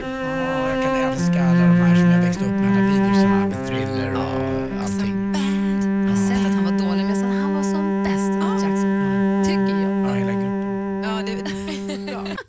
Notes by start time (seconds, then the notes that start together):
0.00 C4
1.17 F3
2.36 G3
3.50 C3
4.70 G3